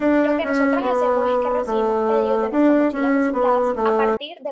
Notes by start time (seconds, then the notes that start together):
0.00 D4
0.43 C#4
0.81 B3
1.66 A3
2.52 D4
2.92 C#4
3.32 B3
3.75 A3